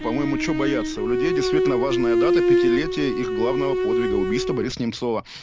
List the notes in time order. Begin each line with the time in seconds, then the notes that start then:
0.00 D#4
0.95 F#4
1.88 F4
2.81 F#4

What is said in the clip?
По-моему, что бояться? У людей действительно важная дата, пятилетие их главного подвига, убийства Бориса Немцова.